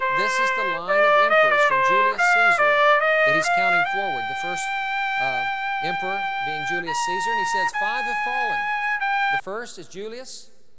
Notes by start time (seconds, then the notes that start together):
0.00 C5
0.87 D5
1.29 D#5
1.51 D5
1.70 C5
2.18 F5
2.58 D5
3.00 D#5
3.44 F5
3.85 G5
6.86 A#5
7.73 G#5
9.00 G5